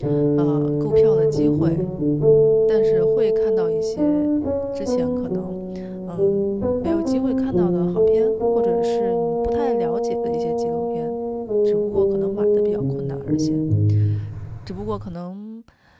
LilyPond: \new Staff \with { instrumentName = "tuba" } { \time 4/4 \tempo 4 = 136 d2 a4 d8 e8 | fis8 d8 a2.~ | a4 d'4 cis'4 b4 | fis2 g4 b8 e'8 |
c'4 f4 a4 ais4~ | ais1~ | ais2 gis4 g4 | gis4 cis4 dis4 gis,4 | }